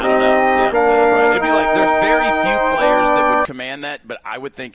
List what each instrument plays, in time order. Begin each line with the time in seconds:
0.00 bassoon C4, trombone D#4, flute G4, trumpet D#5
0.70 bassoon A#3, trombone D4, flute A#4, trumpet F5
1.38 trombone D#4, bassoon D#4, trumpet G5
2.44 flute C5
2.76 bassoon B3, trombone D4, flute D5